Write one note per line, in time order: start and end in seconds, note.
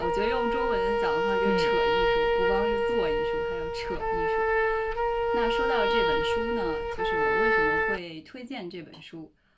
0.00 3.99 A#4
3.99 4.95 A4
4.95 6.95 A#4
6.97 7.97 A4